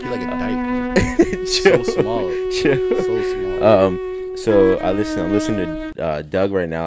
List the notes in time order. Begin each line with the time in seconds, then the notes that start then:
0.00 B3
1.21 F#4
4.47 E4
4.76 D#4